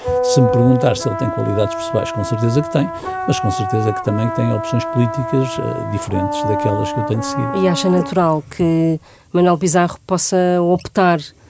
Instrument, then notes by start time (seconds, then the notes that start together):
trombone
0.00 B3
0.99 E4
3.04 F#4
4.05 E4
6.12 D4
7.14 C#4